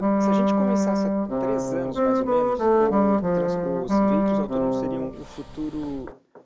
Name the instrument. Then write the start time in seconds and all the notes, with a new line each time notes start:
bassoon
0.00 G3
1.28 C3
1.94 C4
2.25 B3
2.58 A3
2.90 G3
3.21 F3
3.88 G3
4.47 C3